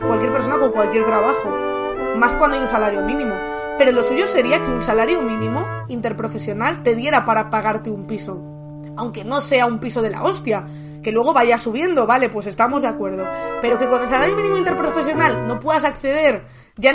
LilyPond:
<<
  \new Staff \with { instrumentName = "trumpet" } { \time 4/4 \tempo 4 = 123 a'4. b'8 c''4 d''4 | e''8 f''8 g''4 fis''2 | e''4 d''4 cis''2 | fis''1~ |
fis''1~ | fis''1~ | fis''2. e''4 | d''4 cis''2 b'4 | }
  \new Staff \with { instrumentName = "horn" } { \time 4/4 e'2 a'4 g'4~ | g'4 a'2. | b'4 gis'4 a'2~ | a'1~ |
a'1~ | a'1~ | a'2.~ a'8 ais'8 | b'2 ais'4 fis'4 | }
  \new Staff \with { instrumentName = "trombone" } { \time 4/4 c'4. d'8 e'4 d'4 | c'8 d'8 e'4 d'2 | b4 e'2. | d'1~ |
d'1~ | d'1~ | d'2. e'4 | fis'4 g'4 fis'8 e'8 dis'4 | }
  \new Staff \with { instrumentName = "tuba" } { \time 4/4 a,4 a2 b4 | c'4 cis'4 d'2 | gis4 e4 a4 a,4 | d1~ |
d1~ | d1~ | d2 d'4 cis'4 | b4 e4 fis4 b,4 | }
>>